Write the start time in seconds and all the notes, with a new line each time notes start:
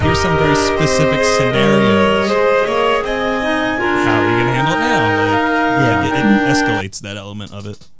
0.00 D#4 G4 A#4 D#5
0.41 D4
0.75 C4 C5
1.16 G#4
1.51 G3 A#4 C#5
2.26 G#3 G#4 C5
2.65 A#3 C#5
3.02 C4 D#5 G#5
3.41 D#4
3.77 D4 F4 A#4
4.54 D#4 G5
5.30 F5
6.08 D4 G5
6.45 D4